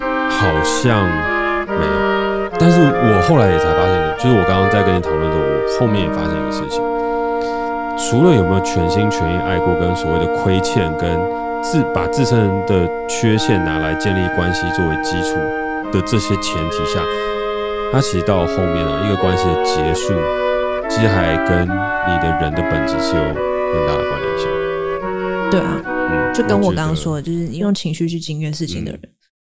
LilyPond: <<
  \new Staff \with { instrumentName = "flute" } { \time 4/4 \tempo 4 = 72 c''4. d''8 dis''4 f''4 | g''4 f''4 dis''2 | f''1~ | f''1 |
g''2. dis''4~ | dis''2 e''4 fis''4 | d''4 e''4 fis''4 e''4 | d''4 cis''2 b'4 | }
  \new Staff \with { instrumentName = "oboe" } { \time 4/4 g'4 gis'4 ais'4 c''8 d''8 | dis''4 d''4 ais'2~ | ais'1~ | ais'1~ |
ais'2. c''4~ | c''2 cis''2 | b'4 a'8 g'8 fis'4 gis'8 ais'8 | b'2 ais'4 fis'4 | }
  \new Staff \with { instrumentName = "clarinet" } { \time 4/4 dis'4. f'8 g'4 gis'4 | ais'4. gis'8 g'4 dis'4 | d'1~ | d'1 |
dis'1 | gis'2. fis'4~ | fis'4 e'4 d'4 e'4 | fis'4 g'4 fis'8 e'8 dis'4 | }
  \new Staff \with { instrumentName = "bassoon" } { \time 4/4 c'8 ais8 gis4 g4 f4 | dis4 ais4 dis4 g4 | ais1~ | ais1 |
dis'2 dis4 gis4~ | gis2 cis'4 ais4 | b4 cis'4 d'4 cis'4 | b4 e4 fis4 b,4 | }
>>